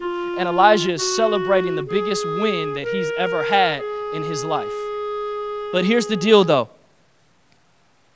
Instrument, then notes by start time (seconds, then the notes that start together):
clarinet
0.00 F4
0.95 F#4
1.85 G#4
2.81 A#4
3.76 G#4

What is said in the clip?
And Elijah is celebrating the biggest win that he's ever had in his life. But here's the deal though